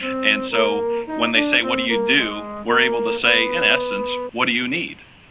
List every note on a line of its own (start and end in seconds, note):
0.00 0.50 C4
0.50 1.04 A#3
1.07 1.33 D#4
1.33 1.60 D4
1.62 1.88 C4
1.88 2.15 A#3
2.17 2.65 G#3
2.65 3.19 A#3
3.22 4.29 B3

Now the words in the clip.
And so when they say what do you do? we're able to say in essence what do you need